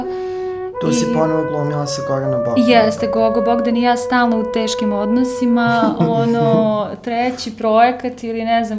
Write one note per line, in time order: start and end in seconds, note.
0.01 0.73 F#4
0.73 1.84 B4
1.84 2.21 C#5
2.23 2.97 D5
2.97 3.70 C#5
3.70 5.93 B4
5.93 6.66 A#4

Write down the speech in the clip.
Uh, Tu I... si ponovo glumila sa Goranom Bogdanom. Jeste, Gogo Bogdan i ja stalno u teškim odnosima, ono, treći projekat ili ne znam